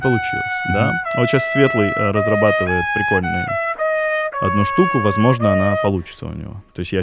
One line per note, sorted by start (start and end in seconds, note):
0.00 1.04 F#5
1.04 2.13 E5
2.14 2.66 D#5
2.66 3.20 G#5
3.22 3.47 F#5
3.47 3.74 E5
3.77 4.31 D#5
4.32 5.39 C#5
5.39 5.93 D#5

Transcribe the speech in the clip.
получилось, да. Мгм. А вот сейчас Светлый э, разрабатывает прикольный одну штуку, возможно, она получится у него. То есть я